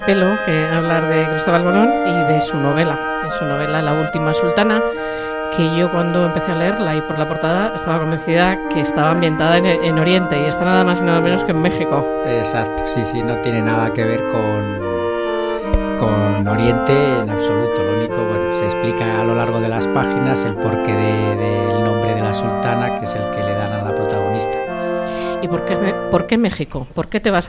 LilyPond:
<<
  \new Staff \with { instrumentName = "clarinet" } { \time 4/4 \tempo 4 = 73 gis''4 g''4 f''4 g''4 | f''2 g''2~ | g''1 | f''2 dis''2 |
ais'4 c''4 d''4 dis''4 | f''4 d''4 c''2 | ais'4 c''4 d''4 dis''4 | d''4 c''2 d''4 | }
  \new Staff \with { instrumentName = "flute" } { \time 4/4 dis''2 f''4 dis''4~ | dis''4 d''4 dis''2~ | dis''2 ais'4 c''4~ | c''4 ais'8 gis'8 g'2~ |
g'4 a'4 ais'2 | c''4 ais'4 a'2 | g'4 f'2 g'4 | d'4 g'4 f'2 | }
  \new Staff \with { instrumentName = "clarinet" } { \time 4/4 c''4 ais'2. | c''4 ais'2.~ | ais'2 dis'2~ | dis'4 d'4 dis'2~ |
dis'2 f'4 dis'8 d'8 | c'4 d'8 dis'8 f'2 | d'4 c'4 ais2~ | ais2 a4 f4 | }
  \new Staff \with { instrumentName = "bassoon" } { \time 4/4 gis4 dis'4 d'4 dis'4 | gis4 ais4 dis'2~ | dis'2~ dis'8 d'8 c'8 ais8 | gis8 f8 ais4 dis2 |
dis'8 d'8 c'4 ais8 a8 g4 | a4 ais4 f2 | g4 a4 ais4 g4 | f4 dis4 f4 ais,4 | }
>>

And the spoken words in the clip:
pelo que hablar de Cristóbal Colón y de su novela. Es su novela La Última Sultana, que yo cuando empecé a leerla y por la portada estaba convencida que estaba ambientada en, en, Oriente y está nada más y nada menos que en México. Exacto, sí, sí, no tiene nada que ver con, con Oriente en absoluto. Lo único, bueno, se explica a lo largo de las páginas el porqué del de, nombre de la sultana, que es el que le dan a la protagonista. ¿Y por qué, por qué México? ¿Por qué te vas